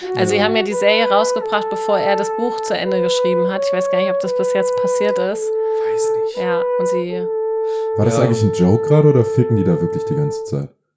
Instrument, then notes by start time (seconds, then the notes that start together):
horn
0.01 F#4
0.70 B4
1.40 A4
2.83 B4
3.53 C#5
4.23 B4
5.30 A4
6.34 B4
7.08 A4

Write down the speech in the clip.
Also, Ja. sie haben ja die Serie rausgebracht, bevor er das Buch zu Ende geschrieben hat. Ich weiß gar nicht, ob das bis jetzt passiert ist. Weiß nicht. Ja, und sie. War das Ja. eigentlich ein Joke gerade oder ficken die da wirklich die ganze Zeit?